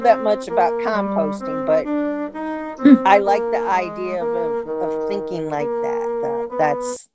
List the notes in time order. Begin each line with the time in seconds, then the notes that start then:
0.00 C4
0.49 A#3
0.92 G3
1.39 C4
1.84 D4
2.33 D#4
2.77 C4
3.24 A#3
3.71 G#3
4.19 A#3
4.64 D#3
5.57 A#3
6.49 B3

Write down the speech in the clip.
that much about composting, but hmm. I like the idea of, of of thinking like that though. That's